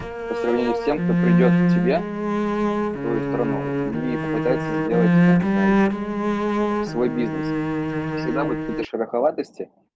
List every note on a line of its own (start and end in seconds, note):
0.00 0.97 A#3
0.97 1.95 F3
1.95 2.94 G#3
2.94 3.93 C#3
3.93 4.91 D#3
4.91 5.40 F3
5.42 5.90 G3
5.90 6.86 G#3
6.86 8.83 D#3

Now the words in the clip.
по сравнению с тем, кто придет к тебе, в твою страну, и попытается сделать, там, не знаю, свой бизнес. Всегда будут какие-то шероховатости.